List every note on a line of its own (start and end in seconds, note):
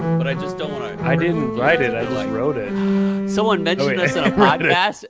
0.00 0.33 E3
0.35 0.66 F#3
0.66 1.00 G#3
1.01 1.31 E3
1.31 1.64 A3
1.67 2.00 B3
2.02 2.65 C4
2.65 3.98 G3
3.99 4.65 C4